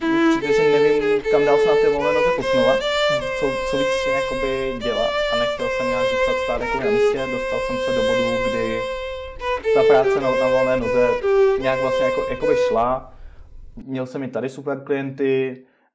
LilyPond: \new Staff \with { instrumentName = "violin" } { \time 4/4 \tempo 4 = 150 e'4 a'4. gis'8 a'4~ | a'4 b'4 c''4 d''4 | c''1 | d''2 c''2~ |
c''8 ais'8 gis'4 c''2~ | c''2.~ c''8 b'8 | a'4 g'8 c''4. b'4 | g'4 c''2 b'4 | }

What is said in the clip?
přijde, že nevím, kam dál se na té volné noze posunovat, hmm. co, co víc s tím jakoby dělat. A nechtěl jsem nějak zůstat stát jakoby na místě, dostal jsem se do bodu, kdy ta práce na, na volné noze nějak vlastně jako, jakoby šla, měl jsem i tady super klienty,